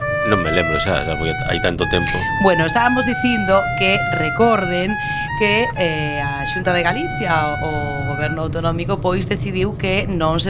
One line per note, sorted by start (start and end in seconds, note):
0.00 0.44 D5
0.44 0.85 E5
0.85 1.73 F#5
1.79 2.20 G#5
2.20 2.64 A5
2.66 3.10 G#5
3.10 3.54 F#5
3.54 4.39 F5
4.39 4.83 F#5
4.87 5.28 G#5
5.28 5.72 A#5
5.75 6.63 G#5
6.64 8.40 F#5